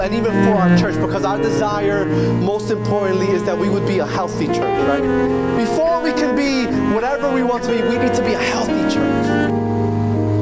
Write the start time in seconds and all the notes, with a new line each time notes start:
0.02 G#3
0.28 G3
0.55 F3
0.84 D#3
1.12 C#3
1.69 D#3
2.24 G#3
4.75 C#4
5.06 B3
5.30 A#3
5.88 B3
6.48 A#3
6.73 G#3
7.00 A#3
7.58 B3
8.69 C#4
9.24 D4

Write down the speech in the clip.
and even for our church because our desire, most importantly, is that we would be a healthy church, right? Before we can be whatever we want to be, we need to be a healthy church.